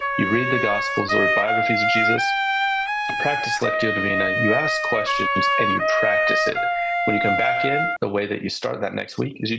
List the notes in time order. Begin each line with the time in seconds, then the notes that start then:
0.00 C#5
1.08 D#5
1.46 F5
2.17 G5
2.86 G#5
3.62 D#5
5.06 C#5
5.78 D#5
6.54 F5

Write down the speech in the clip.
you read the Gospels or biographies of Jesus, practice Lectio Divina, you ask questions, and you practice it. When you come back in, the way that you start that next week is you